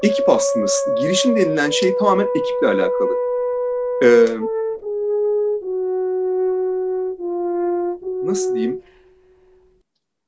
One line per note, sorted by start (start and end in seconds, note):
0.00 1.60 C#5
1.60 4.38 B4
4.38 4.78 A4
4.81 5.61 G#4
5.61 7.18 F#4
7.18 7.98 F4
8.01 8.81 F#4